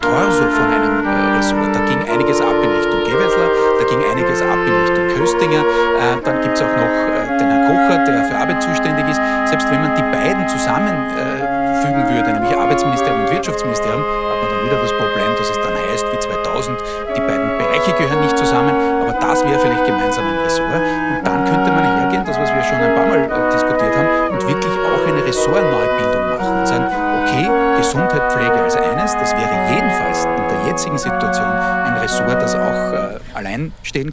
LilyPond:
<<
  \new Staff \with { instrumentName = "flute" } { \time 4/4 \tempo 4 = 58 ais'2. c''4~ | c''4 cis''4 dis''4 f''4 | dis''2. f''4~ | f''4 dis''2.~ |
dis''8 e''4 fis''2 gis''8~ | gis''8 fis''4 e''4 dis''4 cis''8~ | cis''8 dis''4 fis''4. dis''4~ | dis''4 cis''2 dis''4 | }
  \new Staff \with { instrumentName = "oboe" } { \time 4/4 f'4 g'8 a'8 ais'2 | a'4 ais'4 gis'2~ | gis'1 | cis''4 c''2.~ |
c''8 cis''2 b'4.~ | b'8 ais'4 gis'4 fis'8 gis'8 ais'8~ | ais'8 b'4 ais'8 b'8 cis''8 fis'4 | gis'2 fis'2 | }
  \new Staff \with { instrumentName = "clarinet" } { \time 4/4 d'2 f'4 g'4 | f'2 dis'4 cis'4 | c'2. cis'8 dis'8 | f'8 g'8 gis'2.~ |
gis'4. cis'4 dis'4 e'8 | dis'8 cis'4 b8 cis'8 dis'8 e'8 fis'8~ | fis'4. e'8 dis'8 cis'8 b4~ | b2 ais4 fis4 | }
  \new Staff \with { instrumentName = "bassoon" } { \time 4/4 ais8 a8 g4 d4 dis4 | f4 ais4 c'4 cis'4 | gis2. cis'4 | cis4 gis2.~ |
gis8 cis'8 b8 ais4 b4 e8~ | e8 fis4 gis8 ais8 b4 fis8 | e8 dis8 b,8 fis8 gis8 ais8 b8 ais8 | gis8 fis8 e4 fis4 b,4 | }
>>